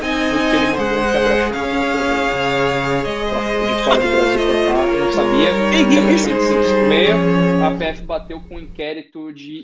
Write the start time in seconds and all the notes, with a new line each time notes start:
0.00 C4 D#4 D#5 G#5
0.73 G#3 G#4 C5
0.79 F#5
1.52 C#4 C#5 F5
2.31 C#3
3.04 G#3 D#5
3.27 C5
4.00 A3 F4 F5
4.37 D#5
4.75 A#3 A#4 C#5
5.13 G#3
5.50 G3 D#4
6.26 G#3 G#4 C5
6.66 G3
7.02 F3 C#4 C#5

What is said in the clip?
porque ele mandou um quebra-chama pelo correio. Pra, de fora do Brasil pra cá. Eu não sabia. Quebra-chama de 556. A PF bateu com um inquérito de.